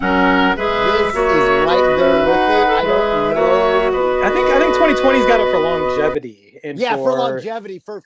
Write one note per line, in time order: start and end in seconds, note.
0.00 0.57 F#3
0.00 0.54 C#4
0.00 0.56 A#4
0.00 0.56 F#5
0.55 1.13 G#3
0.55 1.12 G#4
0.55 1.12 B4
0.55 1.69 E5
1.12 1.67 A#3
1.12 2.51 F#4
1.12 1.68 C#5
1.67 1.95 B3
1.67 3.35 B4
1.67 1.97 D#5
1.96 2.24 C#4
1.96 2.25 E5
2.24 2.80 D#4
2.24 2.82 F#5
2.51 2.65 G#4
2.67 2.81 A4
2.81 3.35 G#3
2.81 3.33 G#4
2.81 3.91 E5
3.33 3.91 A#3
3.33 6.14 F#4
3.33 3.91 C#5
3.91 6.15 B3
3.91 6.15 B4
3.91 6.15 D#5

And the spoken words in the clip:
this is right there with it. I don't know. I think I think 2020's got it for longevity and yeah, for, for longevity, for